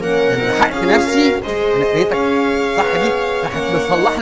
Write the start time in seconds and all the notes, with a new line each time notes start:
0.00 A#3 C#4 A#4 F#5
0.39 C4 D#4
0.68 C#4 G#4 F5
0.75 F4
1.06 F#4 A#4
1.42 G#3 G#4 C5 D#5
2.10 C#4 C#5 F5
2.80 B3
3.50 A#3 C#4 F#5
3.87 D#4